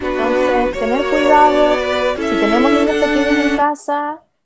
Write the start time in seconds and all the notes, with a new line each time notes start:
0.00 B3 D4 F#4 B4
0.72 A#3 F#4 C#5
1.44 B3 D5
1.79 B4
2.15 C#4 E4 A4 E5
2.87 D4 F#5
3.25 C#4